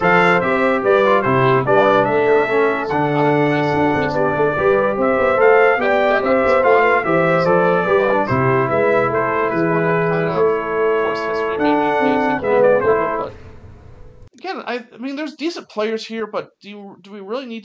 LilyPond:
<<
  \new Staff \with { instrumentName = "trumpet" } { \time 4/4 \tempo 4 = 145 f''4 e''4 d''4 c''4 | d''4 e''2 fis''4~ | fis''2 d''2 | e''4 f''4 g''4 e''4 |
f''4 e''4 d''2 | c''4 e''4 c''4 b'4~ | b'4 cis''2. | fis''2 e''8 d''8 c''4 | }
  \new Staff \with { instrumentName = "horn" } { \time 4/4 c''2 b'4 g'4 | b'4 a'2.~ | a'2 g'8 a'8 b'4 | c''2 d''4 c''4~ |
c''8 b'8 c''2 b'4 | g'4 b'4 a'4 gis'4~ | gis'4 a'2.~ | a'2 b'4 a'4 | }
  \new Staff \with { instrumentName = "trombone" } { \time 4/4 a'4 g'4. f'8 e'4 | d'2 cis'4 d'4~ | d'2. g'4~ | g'4 a'4 g'2 |
f'4 g'4 a'4 g'8 d'8 | e'1~ | e'1 | d'2 b4 e'4 | }
  \new Staff \with { instrumentName = "tuba" } { \time 4/4 f4 c'4 g4 c4 | g4 a2 d4~ | d4 d'8 c'8 b8 a8 g4 | c'8 b8 a4 b4 c'8 b8 |
a4 e4 f4 g4 | c4 gis4 a4 e4~ | e4 a2. | d'4 c'4 gis4 a4 | }
>>